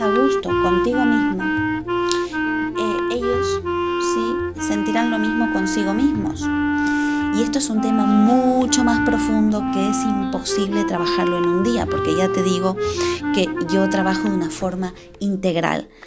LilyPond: \new Staff \with { instrumentName = "clarinet" } { \time 4/4 \tempo 4 = 132 g'4 f'4 d'4 dis'4 | f'4 dis'4 f'4 g'4 | f'2 dis'2~ | dis'2 d'2~ |
d'4 c'2 d'4~ | d'4 c'2 g'8 e'8 | f'2 g'2 | gis'8 f'8 d'8 dis'16 f'16 dis'2 | }